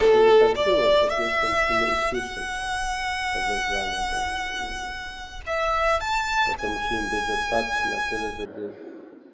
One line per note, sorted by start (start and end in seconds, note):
0.00 0.55 A4
0.55 1.09 D5
1.09 2.13 E5
2.13 5.41 F#5
5.46 6.00 E5
6.00 6.55 A5
6.58 8.45 G#5